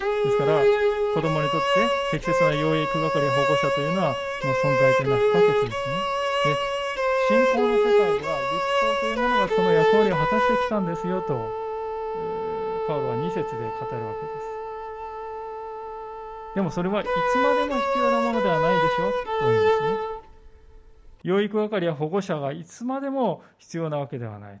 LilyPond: \new Staff \with { instrumentName = "violin" } { \time 4/4 \tempo 4 = 95 gis'2 cis''4. c''8 | cis''2. c''4 | gis'4 cis''2 c''4 | gis'4 cis''4. b'8 a'4 |
b'4 a'2.~ | a'1~ | a'2. b'4 | cis''4 b'4. a'4. | }